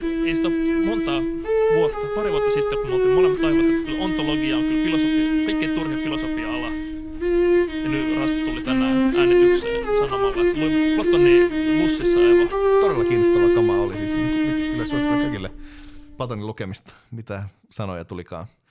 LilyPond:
\new Staff \with { instrumentName = "viola" } { \time 4/4 \tempo 4 = 125 e'2. a'4 | gis'2 fis'4 e'4 | dis'1~ | dis'2. f'4 |
dis'2 c'4 f'4 | ais'8 gis'8 g'8 f'8 dis'4 f'4 | dis'4 f'4 g'4 f'4~ | f'4 dis'2 d'4 | }